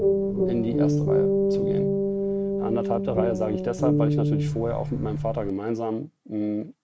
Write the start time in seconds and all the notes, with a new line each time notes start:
0.00 G3
0.38 F#3
0.71 D3
1.05 G3
3.14 F#3
3.78 D3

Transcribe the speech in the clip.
in die erste Reihe zu gehen. Anderthalbte Reihe sage ich deshalb, weil ich natürlich vorher auch mit meinem Vater gemeinsam hm,